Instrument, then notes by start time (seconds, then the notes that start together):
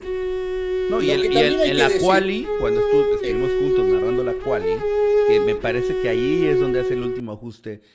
viola
0.03 F#4
2.43 G#4
3.20 F#4
4.41 G#4
4.60 A4
4.78 G#4
5.62 F#4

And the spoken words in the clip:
No, y, el- y en la decir- quali, cuando estu- estuvimos juntos narrando la quali, que me parece que ahí es donde hace el último ajuste.